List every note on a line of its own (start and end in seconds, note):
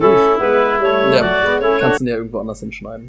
0.00 0.39 A3
0.00 0.38 C#4
0.00 1.20 E4
0.00 0.39 A4
0.38 0.78 G#3
0.38 0.78 B3
0.38 0.80 B4
0.78 1.19 G3
0.78 1.41 A3
0.78 1.20 C#5
1.20 1.41 F#3
1.20 1.60 F#4
1.20 1.59 D5
1.41 1.60 G#3
1.41 1.61 B3
1.59 1.98 A3
1.59 1.80 C#4
1.59 1.79 E4
1.59 1.98 C#5
1.79 1.98 D4
1.79 1.98 F#4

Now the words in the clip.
gut. Ja, kannst du ihn ja irgendwo anders hinschneiden.